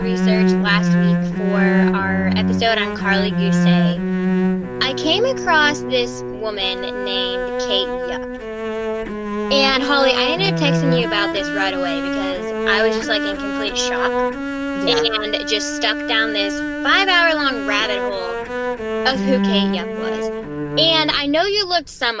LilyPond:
\new Staff \with { instrumentName = "cello" } { \time 4/4 \tempo 4 = 91 fis4 f4 fis4 fis,4 | gis8 fis8 f4 fis4 b,4~ | b,2 b2~ | b8. a4 gis4 b4 e16~ |
e8. e'8 d'8 cis'4 a4 d'16~ | d'16 cis'8 b4 cis'4 d'4~ d'16~ | d'2~ d'8 cis'8 b8 ais8 | b8 a8 g4 a4 d4 | }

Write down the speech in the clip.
research last week for our episode on Karlie Gusé, I came across this woman named Kate Yup. And Holly, I ended up texting you about this right away because I was just like in complete shock Yeah. and just stuck down this five hour long rabbit hole of who Kate Yup was. And I know you looked some